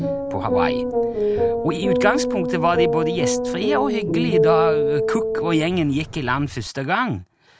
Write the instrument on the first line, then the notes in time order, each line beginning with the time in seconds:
tuba
0.00 C#4
0.48 B3
0.92 A#3
1.14 G#3
1.37 A#3
1.82 B3
2.73 A#3
3.18 B3
3.61 G#3
4.07 E3
4.30 A3